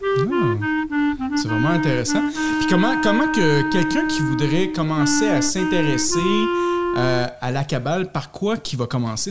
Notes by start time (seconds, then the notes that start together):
0.00 G4
0.28 F4
0.58 D#4
0.87 D4
1.17 C4
1.29 D4
1.44 D#4
2.04 D4
2.32 D#4
4.94 D4
5.54 D#4
6.08 F4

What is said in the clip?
Ah, c'est vraiment intéressant. Puis comment, comment que quelqu'un qui voudrait commencer à s'intéresser euh, à la cabale, par quoi qu'il va commencer?